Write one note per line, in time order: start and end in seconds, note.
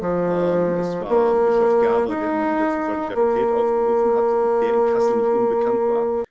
0.00 1.03 F3
1.08 2.07 A#3
2.07 3.11 D#4
3.15 6.24 A#3